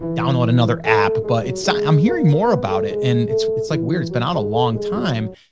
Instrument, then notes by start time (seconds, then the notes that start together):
tuba
0.00 E3
0.84 A3
1.23 G#3
1.42 F#3
1.64 G#3
2.06 A#3
2.44 B3
2.67 A3
2.89 G#3
3.28 A3
3.70 E3
4.09 F#3
4.34 G#3
4.51 A3
4.73 G#3
4.95 F#3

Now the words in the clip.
download another app, but it's I'm hearing more about it, and it's it's like weird. It's been out a long time.